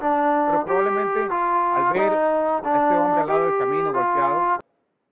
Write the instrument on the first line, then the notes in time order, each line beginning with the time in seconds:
trombone
0.00 D4
0.68 G4
1.30 F4
1.97 D#4
2.64 D4
3.27 G4
3.94 F4